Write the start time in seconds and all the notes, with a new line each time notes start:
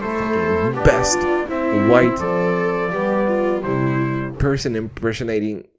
0.00 A3 E4 A4 C5
0.73 B3 D4 G4 D5
1.10 F4
1.46 C4 E4 E5
2.19 F3 A4 D5
2.90 G3 B3 G4
3.27 F4
3.61 C3 G3 E4 C5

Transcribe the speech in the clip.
I'm fucking best white person impersonating